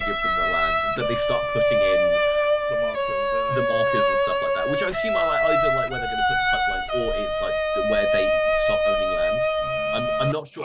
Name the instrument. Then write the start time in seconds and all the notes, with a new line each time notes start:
violin
0.00 E5
0.99 D5
2.94 C#5
4.93 E5
5.90 F#5
6.89 D#5